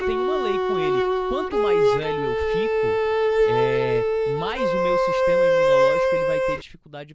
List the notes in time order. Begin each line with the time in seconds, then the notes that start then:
0.00 F#4
1.51 G#4
2.02 A4
4.54 C5